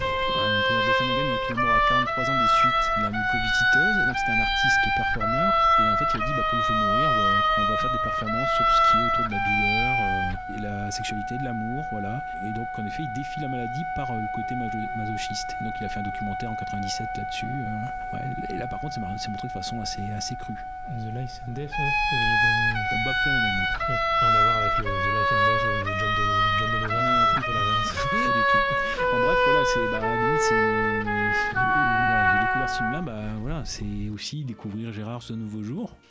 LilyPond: \new Staff \with { instrumentName = "oboe" } { \time 4/4 \tempo 4 = 58 c''4. d''8 e''4 fis''4 | g''4 e''4 dis''2 | e''4 g''4 fis''2~ | fis''1~ |
fis''1~ | fis''4 gis''4 fis''4 e''4 | cis''4 dis''4 e''8 dis''8 cis''4 | b'4 a'4 gis'8 fis'4. | }